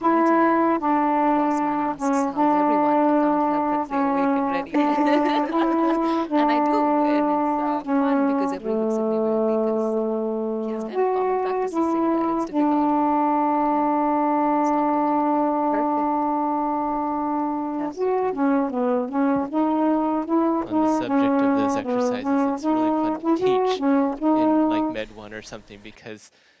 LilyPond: \new Staff \with { instrumentName = "saxophone" } { \time 4/4 \tempo 4 = 77 e'4 d'4. cis'8 d'4~ | d'4 cis'4 d'4 e'4 | d'2 cis'4 a4~ | a2 fis'4 e'4 |
d'1~ | d'2. fis'8 cis'8 | b8 cis'8 dis'4 e'8 dis'8 cis'4 | b8 cis'8 dis'8. e'16 fis'8 cis'8 dis'4 | }